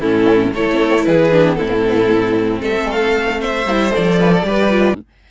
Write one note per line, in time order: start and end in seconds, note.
0.00 0.53 A2
0.00 0.53 C#4
0.00 0.52 E4
0.00 0.52 A4
0.53 1.05 A3
0.53 1.31 E4
0.53 1.05 A4
0.53 1.04 C#5
1.04 1.58 E3
1.04 1.58 G#4
1.04 1.55 B4
1.31 1.55 D4
1.55 3.64 C4
1.55 2.60 E4
1.55 2.59 A4
1.61 2.61 A2
2.60 3.65 A3
2.60 3.38 A4
2.60 2.90 E5
2.90 3.40 F5
3.40 4.18 C5
3.40 3.92 E5
3.65 3.91 G3
3.65 3.90 E4
3.90 4.42 A4
3.90 4.94 D5
3.97 4.43 F3
4.19 4.32 B4
4.32 4.45 A4
4.43 4.94 G3
4.43 4.70 G4
4.43 4.94 B4
4.70 4.94 F4